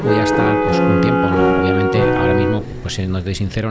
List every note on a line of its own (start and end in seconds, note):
0.00 0.32 G#3
0.00 0.66 D#4
0.00 1.30 G#4
0.00 1.32 B4
0.37 0.67 F#3
0.67 1.31 F3
0.67 1.95 C#4
1.31 1.95 F#3
1.31 2.59 F#4
1.31 1.95 A#4
1.95 2.59 B2
1.95 2.59 D#4
1.95 2.59 B4